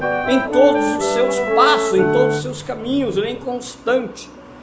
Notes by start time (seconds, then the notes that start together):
0.00 B3 F#4 D5 G5
0.23 C#4 E4 E5
0.46 D4 A4 F#5
0.74 G5
0.97 G3 B4 E5
1.24 C#4
1.34 B3
1.45 A3 C#4 A4
1.93 D3 A3 F#5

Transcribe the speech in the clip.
em todos os seus passos, em todos os seus caminhos, ele é inconstante.